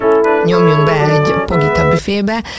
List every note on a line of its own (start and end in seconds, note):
0.00 0.74 A3
0.00 0.24 C#4
0.00 0.46 E4
0.00 0.23 A4
0.23 0.49 D4
0.23 0.48 B4
0.50 0.97 E4
0.50 1.50 A4
0.50 0.99 C#5
0.74 0.99 G#3
0.97 1.49 F#3
0.97 1.22 D4
0.97 1.49 D5
1.26 1.49 C#4
1.49 1.99 G#3
1.49 1.99 B3
1.49 1.99 B4
1.49 1.99 E5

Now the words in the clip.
nyomjunk be egy pogita büfébe,